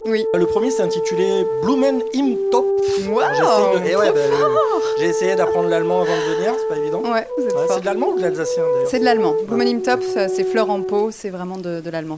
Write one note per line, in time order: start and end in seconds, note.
0.00 2.20 A4
2.21 3.04 G4
3.05 3.29 A4
3.29 3.82 B4
3.82 7.26 A4
7.27 7.82 B4
7.84 8.39 F#4
8.41 8.93 B4
8.93 9.48 A4
9.49 9.74 G4
9.74 11.11 F#4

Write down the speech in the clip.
Oui. Le premier s'est intitulé Blumen im Top. Wow, de- eh ouais, bah, euh, J'ai essayé d'apprendre l'allemand avant de venir, c'est pas évident. Ouais, c'est de l'allemand ou de l'alsacien d'ailleurs C'est de l'allemand. Blumenim Top, ça, c'est fleur en pot, c'est vraiment de, de l'allemand.